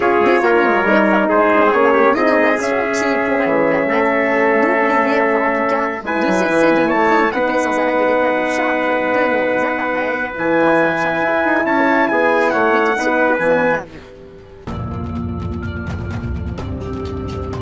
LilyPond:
<<
  \new Staff \with { instrumentName = "trumpet" } { \time 4/4 \tempo 4 = 139 cis''2. c''4 | cis''4 dis''4 e''2~ | e''1~ | e''2 gis''2 |
a''4 fis''2.~ | fis''1 | gis''2. a''4 | gis''4 fis''2 gis''4 | }
  \new Staff \with { instrumentName = "trumpet" } { \time 4/4 gis'4 ais'2 gis'4~ | gis'8 g'8 gis'2.~ | gis'4 a'2.~ | a'2 b'2 |
cis''4 b'2.~ | b'1~ | b'2. cis''4 | gis'4 cis''4 b'2 | }
  \new Staff \with { instrumentName = "horn" } { \time 4/4 f'2 dis'2 | cis'4 dis'4 cis'2~ | cis'1~ | cis'2 e'2~ |
e'4 dis'2.~ | dis'1 | e'1~ | e'2 dis'4 b4 | }
  \new Staff \with { instrumentName = "bassoon" } { \time 4/4 cis'8 c'8 ais8 gis8 g4 gis4 | ais4 c'4 cis'2 | e4 a2.~ | a2 gis8 fis8 e4 |
a4 b2.~ | b1 | e2 e'8 dis'8 cis'4 | b4 a4 b4 e4 | }
>>